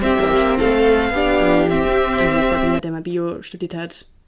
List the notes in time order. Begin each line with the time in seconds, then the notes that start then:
0.00 C4 G4 E5
0.19 A#3
0.58 A3 A4 F5
1.09 B3 D4 G4
1.69 C4 E5